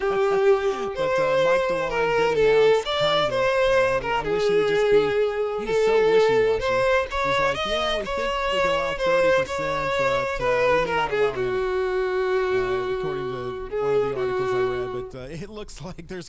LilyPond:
\new Staff \with { instrumentName = "violin" } { \time 4/4 \tempo 4 = 127 g'2 c''2 | ais'4 a'4 d''4 c''4~ | c''8 ais'8 gis'2. | a'2 c''4 cis''4 |
dis''4 cis''2 c''4 | cis''2 b'4 ais'8 gis'8 | fis'1~ | fis'4 gis'4 fis'2 | }